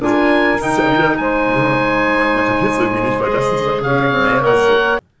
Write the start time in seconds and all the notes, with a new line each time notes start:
0.00 D4 F4 A#4 G#5
0.57 D#4 G5
1.17 G#3 C5 G#5
3.21 G#4 D#5
3.82 C#4 C#5 F5
4.12 C4
4.39 A#3 A#4 F#5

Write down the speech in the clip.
Also das ist ja wieder, man, man, man kapiert es irgendwie nicht, weil das sind so Sachen, wo du denkst, naja, also so